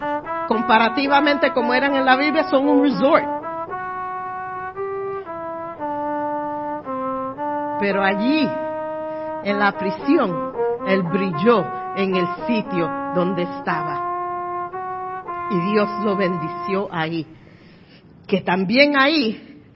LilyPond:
\new Staff \with { instrumentName = "trombone" } { \time 4/4 \tempo 4 = 114 d'8 e'8 fis'4 e'4 d'8 e'8 | fis'4 b8 cis'8 d'8 e'8 fis'4~ | fis'4 g'4 e'4 d'4~ | d'4 c'4 d'4 dis'4~ |
dis'2 cis'8 dis'8 cis'8 c'8 | ais8 c'8 cis'8 f'8 fis'4 f'8 dis'8 | cis'2 f'2 | fis'4 f'2. | }